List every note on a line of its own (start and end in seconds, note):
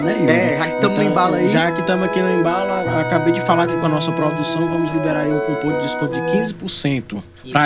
0.00 1.62 B3
0.00 1.62 D#4
0.00 4.88 B4
0.00 1.64 F#5
1.62 1.83 E3
1.62 2.84 E4
1.62 2.45 G#5
1.83 2.04 F#3
2.04 2.25 G#3
2.25 2.43 A3
2.43 2.84 B3
2.43 3.66 F#5
2.85 3.66 B2
2.85 3.65 D#4
3.65 4.45 E3
3.65 5.68 E4
3.65 5.29 G#5
4.45 4.65 E4
4.69 4.88 D#4
4.88 5.07 C#4
4.88 5.65 C#5
5.07 5.27 B3
5.27 5.68 A3
5.27 6.10 F#5
5.65 6.08 B3
5.65 6.09 D#4
5.65 6.47 B4
6.08 6.49 E3
6.08 6.49 B3
6.08 6.51 G#5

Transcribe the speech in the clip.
né, Yuri? É, já que tamo no embalo aí. Já que estamos aqui no embalo, acabei de falar aqui com a nossa produção, vamos liberar aí um cupom de desconto de 15% para